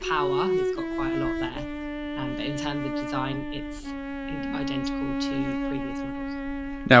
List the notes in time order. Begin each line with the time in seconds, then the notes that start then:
0.01 F#4
0.75 E4
1.53 D4
3.83 C#4